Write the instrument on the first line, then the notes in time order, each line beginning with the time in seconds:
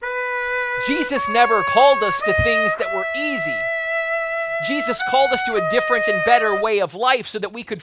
trumpet
0.02 B4
1.13 C#5
2.20 D#5
2.80 E5
4.98 F#5
5.55 D#5